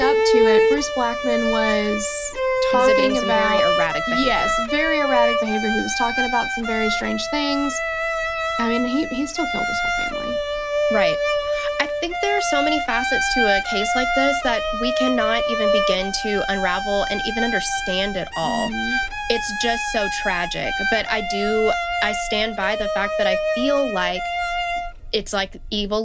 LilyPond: \new Staff \with { instrumentName = "violin" } { \time 4/4 \tempo 4 = 77 a'4 d''2 c''4 | d''4 e''4 d''4 g''4~ | g''8 f''8 e''2. | f''4 d''2~ d''8 f''8~ |
f''8 g''4 f''4 dis''4 d''8~ | d''8 g''2. ais''8 | g''8 gis''2 g''8 f''4~ | f''4 dis''2 f''4 | }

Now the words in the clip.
up to it, Bruce Blackman was talking Exhibiting some about very erratic behavior. Yes, very erratic behavior. He was talking about some very strange things. I mean, he he still killed his whole family. Right. I think there are so many facets to a case like this that we cannot even begin to unravel and even understand it all. Mhm. It's just so tragic. But I do, I stand by the fact that I feel like it's like evil